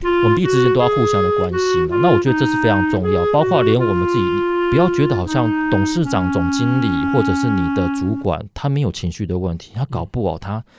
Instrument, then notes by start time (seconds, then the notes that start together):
clarinet
0.02 F4
0.41 F#4
0.77 G#4
1.50 F#4
1.88 F4
2.24 D#4
3.00 G#4
3.37 F#4
3.77 F4
5.24 D#4
6.02 C#4